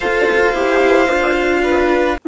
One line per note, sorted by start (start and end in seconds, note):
0.00 0.53 F4
0.00 0.54 A4
0.00 1.61 C5
0.00 2.18 F5
0.53 1.07 E4
0.53 1.08 G4
1.08 2.18 D4
1.08 2.17 F4
1.63 2.17 B4